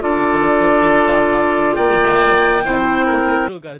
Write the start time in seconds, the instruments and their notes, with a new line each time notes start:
0.00 bassoon D4, clarinet F4, oboe A4, flute D5
1.74 bassoon A#3, oboe D5, flute G5
2.64 bassoon C4, clarinet E4, oboe C5
3.05 oboe A#4